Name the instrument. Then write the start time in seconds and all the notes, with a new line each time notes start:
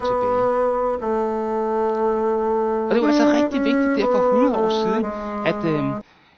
bassoon
0.00 B3
1.00 A3
3.00 D4
3.50 C#4
4.00 B3
4.51 A3
5.01 G#3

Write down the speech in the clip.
tilbage. Og det var altså rigtig vigtigt der for 100 år siden, at, øh,